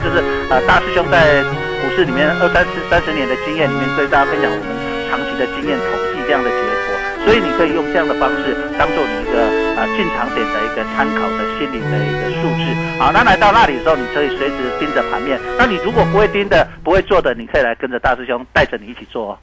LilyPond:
<<
  \new Staff \with { instrumentName = "oboe" } { \time 4/4 \tempo 4 = 117 cis''4. dis''8 f''4 fis''4 | f''4 dis''2 f''4 | cis''4 fis''2 e''4 | d''2 e''4 fis''4~ |
fis''4 g''4 a''2 | fis''4 e''2 fis''4 | gis''2. fis''4 | e''2 dis''4 cis''4 | }
  \new Staff \with { instrumentName = "viola" } { \time 4/4 gis'4 ais'8 c''8 cis''4. c''8 | cis''2 c''4 cis''4 | gis'4 cis''2 ais'4 | b'2 a'2~ |
a'4 b'4 a'4 cis''4 | d''4 cis''2 b'4~ | b'1 | cis''2 b'2 | }
  \new Staff \with { instrumentName = "cello" } { \time 4/4 f'4 fis'4 gis'4 fis'4 | gis'4 ais'4 gis'2 | f'8 dis'8 cis'2 fis'4~ | fis'4 g'4 e'4 d'4~ |
d'2 e'4 a'4~ | a'2. fis'4 | e'2. fis'4 | gis'4 fis'2 gis'4 | }
  \new Staff \with { instrumentName = "double bass" } { \time 4/4 cis'4 fis4 cis4 dis4 | f4 fis4 gis4 cis4 | cis'16 b8. ais2 fis4 | b2 cis'4 d'4 |
cis'4 b4 cis'4 a4 | d'4 a2 d4 | e2 e'4 dis'4 | cis'8 b8 ais4 b4 e4 | }
>>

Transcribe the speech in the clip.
就是呃大师兄在。股市里面二三十三十年的经验里面，跟大家分享我们长期的经验统计这样的结果，所以你可以用这样的方式当做你一个呃进场点的一个参考的心理的一个数字啊。那来到那里的时候，你可以随时盯着盘面。那你如果不会盯的、不会做的，你可以来跟着大师兄带着你一起做。